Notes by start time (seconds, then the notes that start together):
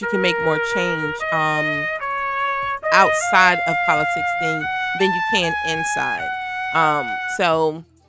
0.02 A#4
1.19 D#5
2.00 C#5
2.82 D#5
3.20 F5
4.60 F#5
4.99 A5
5.41 G#5
6.18 F#5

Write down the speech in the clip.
you can make more change um, outside of politics than than you can inside. Um, so